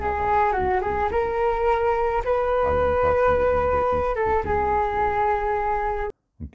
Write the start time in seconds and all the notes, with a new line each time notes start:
0.00 G#4
0.52 F#4
0.81 G#4
1.11 A#4
2.24 B4
4.15 A4
4.45 G#4